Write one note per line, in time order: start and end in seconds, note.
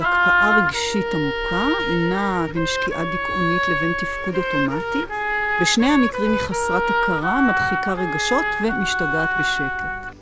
0.00 0.72 F4
0.73 2.54 A#4
2.55 2.89 C5
2.89 4.32 C#5
4.32 4.69 C5
4.70 5.06 A#4
5.09 5.78 G#4
5.78 6.12 C#5
6.12 6.49 B4
6.50 7.22 A#4
7.22 7.94 F#4
7.96 8.67 G#4
8.67 10.11 F#4